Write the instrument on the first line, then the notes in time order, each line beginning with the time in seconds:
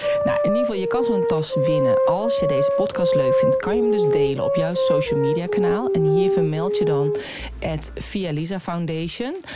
horn
0.00 D5
0.73 A#4
1.49 C5
2.18 C#5
2.91 C5
3.62 G#4
4.35 C#5
4.73 C5
5.06 A#4
5.44 G#4
5.79 G4
6.52 G#4